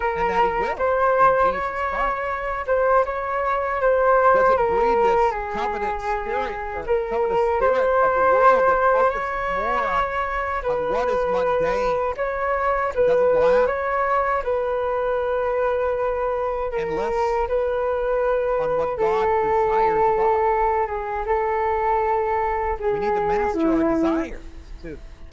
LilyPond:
\new Staff \with { instrumentName = "flute" } { \time 4/4 \tempo 4 = 79 ais'4 c''4 cis''4. c''8 | cis''4 c''4 ais'4 gis'4~ | gis'4 ais'4 c''2 | cis''2 b'2 |
cis''4 b'4 cis''4 b'4~ | b'2 ais'4 b'4~ | b'4 a'2~ a'8 gis'8 | a'2 gis'4 e'4 | }